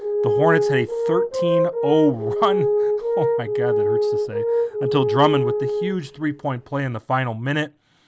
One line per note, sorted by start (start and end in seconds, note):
0.00 0.85 G#4
0.87 1.30 A#4
1.31 1.73 C5
1.73 2.15 A#4
2.18 3.01 G#4
3.01 3.43 A#4
3.43 4.28 G#4
4.31 4.70 A#4
4.70 5.98 G#4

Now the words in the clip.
The Hornets had a 13 0 run. Oh my God, that hurts to say. Until Drummond with the huge three point play in the final minute